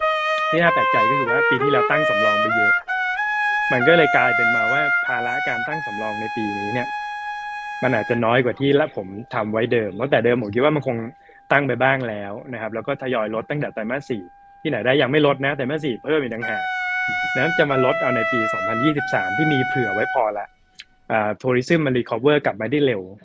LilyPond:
\new Staff \with { instrumentName = "trumpet" } { \time 4/4 \tempo 4 = 95 dis''4 c''4 ais'8 gis'8 dis''4 | f''8 fis''8 gis''4 f''2 | fis''4 gis''2.~ | gis''4 g''2.~ |
g''1~ | g''1~ | g''2 fis''2 | e''2 fis''2 | }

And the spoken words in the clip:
ที่น่าแปลกใจก็คือว่าปีที่แล้วตั้งสำรองไปเยอะมันก็เลยกลายเป็นมาว่าภาระการตั้งสำรองในปีนี้เนี่ยมันอาจจะน้อยกว่าที่ละผมทำไว้เดิมเพราะแต่เดิมผมคิดว่ามันคงตั้งไปบ้างแล้วนะครับ แล้วก็ทยอยลดตั้งแต่ไตรมาสสี่ที่ไหนได้ยังไม่ลดนะ แต่มาสสี่เพิ่มอีกต่างหากนะจะมาลดเอาในปี 2023 ที่มีเผื่อไว้พอละ อ่า tourism มัน recover กลับมาได้เร็ว